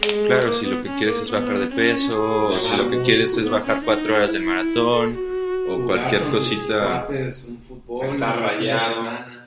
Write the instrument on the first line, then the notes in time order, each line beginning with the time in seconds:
viola
0.00 G#3
0.43 A#3
0.62 B3
0.85 C#4
1.05 A#3
1.27 B3
1.70 C#4
2.12 G#4
2.55 F#4
3.42 B3
3.64 C#4
3.82 D#4
4.26 E4
4.92 A4
5.13 F#4
5.98 G#4